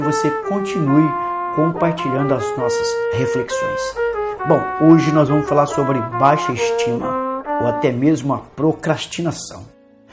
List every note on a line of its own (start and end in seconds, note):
0.00 0.43 A4
0.43 0.87 G4
0.87 1.74 F4
1.76 1.97 D#4
1.97 2.18 F4
2.18 2.39 G4
2.39 2.59 G#4
2.59 3.46 A#4
3.49 3.92 C5
3.95 4.14 A#4
4.14 4.36 G#4
4.38 5.26 F#4
5.28 5.46 G#4
5.46 5.68 F#4
5.70 6.11 E4
6.11 6.55 F4
6.56 6.99 A#3
7.00 7.44 C4
7.45 7.88 D4